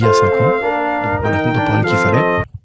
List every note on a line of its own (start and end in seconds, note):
0.00 0.62 A3
0.00 0.32 F4
0.00 0.62 C5
0.00 1.22 F5
0.32 0.61 C4
0.61 1.23 A#3
0.61 1.23 D4
0.61 1.83 A#4
1.23 1.80 D#3
1.23 1.54 D#4
1.23 1.83 G5
1.54 1.85 D4
1.80 2.42 F3
1.80 2.44 C4
1.80 2.44 A4
1.80 2.13 F5
2.13 2.43 D#5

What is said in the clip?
y a 5 ans, donc dans la fenêtre temporelle qu'il fallait.